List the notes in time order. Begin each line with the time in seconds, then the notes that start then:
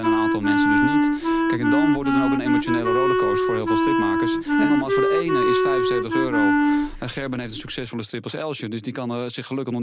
0.00 E4
0.40 D4
1.20 E4
1.58 D4
2.00 C#4
2.42 D4
2.63 E4
2.81 F#4
3.62 E4
4.44 D4
4.85 G4
5.24 F#4
6.07 E4
6.28 D4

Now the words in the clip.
en een aantal mensen dus niet. Kijk, en dan wordt het dan ook een emotionele rollercoaster voor heel veel stripmakers. En nogmaals, voor de ene is 75 euro. Uh, Gerben heeft een succesvolle strip als Elsje, dus die kan uh, zich gelukkig nog